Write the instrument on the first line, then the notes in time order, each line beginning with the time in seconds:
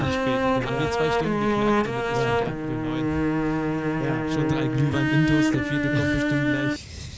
cello
0.00 C4
0.64 A#3
1.24 G#3
1.85 A#3
2.46 D#3
4.91 D#4
5.54 D4